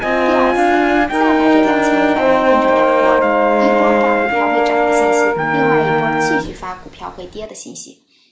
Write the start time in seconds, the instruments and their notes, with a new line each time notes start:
0.00 cello C4, horn F4, saxophone D#5, trumpet G#5
0.54 cello D4, saxophone F5
1.06 horn D#4, cello D#4, saxophone A#4, trumpet G5
1.64 cello D4
2.17 cello C4, saxophone C5
2.69 cello A#3
3.21 cello G#3, trumpet F5
4.29 cello A#3, horn D4, saxophone A#4
5.36 cello D#3, horn A#3, trumpet G5